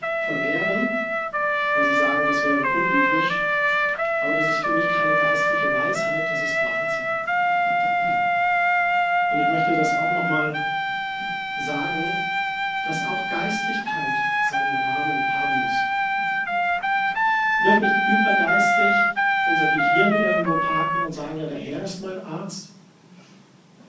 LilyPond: \new Staff \with { instrumentName = "trumpet" } { \time 4/4 \tempo 4 = 91 e''2 d''2 | c''4 d''4 e''4 d''4~ | d''4 e''2 f''4~ | f''1 |
g''1~ | g''4 gis''4 g''2~ | g''4 f''8 g''8 a''4 g''4 | f''4 g''4 f''8 dis''8 cis''4 | }